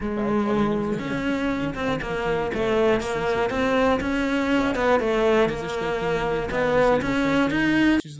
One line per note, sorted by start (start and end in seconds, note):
0.00 0.99 G#3
0.99 1.74 C#4
1.75 2.00 C4
2.01 2.51 A#3
2.54 3.00 A3
3.00 3.50 A#3
3.50 4.00 C4
4.00 4.75 C#4
4.75 5.00 B3
5.00 5.49 A3
5.49 6.49 A#3
6.50 7.00 B3
7.01 7.50 C#4
7.50 8.00 D#4